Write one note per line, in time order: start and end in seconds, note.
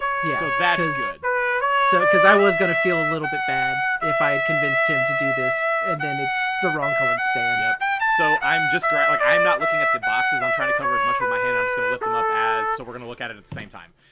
0.00 1.17 C#5
1.22 1.61 B4
1.61 2.00 C#5
2.00 2.38 D5
2.38 3.18 E5
3.22 4.00 F#5
4.00 5.99 E5
5.99 6.79 F#5
6.81 7.17 E5
7.17 7.77 F#5
7.80 7.99 G5
7.99 8.39 A5
8.41 8.81 F#5
8.82 9.19 E5
9.19 9.59 D5
9.59 9.99 E5
10.01 10.40 F#5
10.40 10.60 E5
10.60 10.80 D5
10.81 11.20 C#5
11.20 12.00 B4
12.01 12.81 A4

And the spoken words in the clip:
Yeah. So that's good. So, because I was gonna feel a little bit bad if I had convinced him to do this, and then it's the wrong colored stands. Yep. So I'm just gra- like I'm not looking at the boxes. I'm trying to cover as much with my hand. I'm just going to lift them up as so we're going to look at it at the same time.